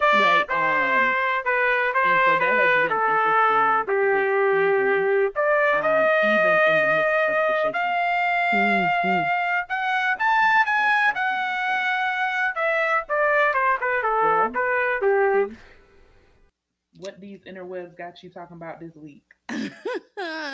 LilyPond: \new Staff \with { instrumentName = "trumpet" } { \time 4/4 \tempo 4 = 124 d''4 c''2 b'4 | c''4 b'4 a'2 | g'2. d''4 | dis''1 |
f''1 | fis''4 a''4 gis''4 fis''4~ | fis''2 e''4 d''4 | c''8 b'8 a'4 b'4 g'4 | }